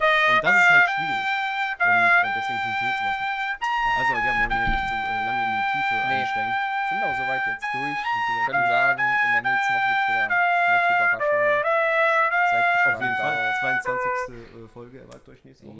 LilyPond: \new Staff \with { instrumentName = "trumpet" } { \time 4/4 \tempo 4 = 134 dis''4 f''4 g''2 | f''4 g''2. | ais''4~ ais''16 gis''8. g''2~ | g''1~ |
g''4 gis''4 ais''4 f''4 | gis''4 g''2 f''4~ | f''4 d''4 e''4. f''8~ | f''4 fis''2 b'4 | }